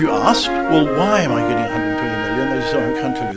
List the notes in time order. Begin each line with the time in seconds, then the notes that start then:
0.00 A#3 C#4 A#4
0.20 C4 D#4
0.41 C#4 F4 G#4 F5
0.62 F#4 A#4
0.82 C4 G#4 C5 D#5
1.23 D4 F4 A#4 F5
1.68 D#4 G5
2.50 D#3
2.93 F#5